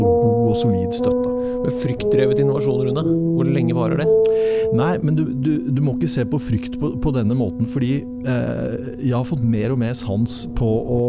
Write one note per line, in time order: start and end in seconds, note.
0.00 0.97 A#3
0.97 1.97 B3
1.98 2.98 G#3
3.01 4.01 E3
4.01 5.00 A3
5.00 11.00 B3